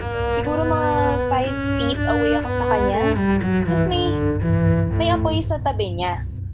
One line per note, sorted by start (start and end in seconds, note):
0.00 0.44 A#3
0.44 1.43 B3
1.46 1.95 C#4
1.96 2.43 D4
2.43 2.92 B3
2.92 3.16 A3
3.16 3.40 G3
3.42 3.66 F#3
3.66 3.90 E3
3.91 4.40 D3
4.42 4.90 E3
4.90 5.39 A2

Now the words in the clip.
Siguro mga 5 feet away ako sa kanya. Tapos may, may apoy sa tabi niya.